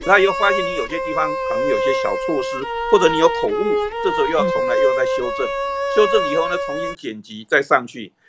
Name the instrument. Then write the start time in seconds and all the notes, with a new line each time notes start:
violin
0.02 C#5
0.89 C5
2.61 A#4
3.48 G#4
3.91 A#4
4.35 C5
5.22 C#5